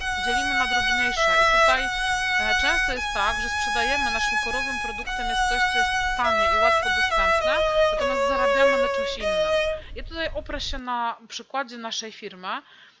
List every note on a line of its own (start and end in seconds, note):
0.00 1.16 F#5
1.16 1.76 E5
1.76 2.95 F#5
2.96 5.04 G#5
5.06 6.23 F#5
6.23 6.82 E5
6.82 7.10 F#5
7.10 7.40 E5
7.40 7.98 D#5
7.98 9.17 C#5
9.20 9.79 D#5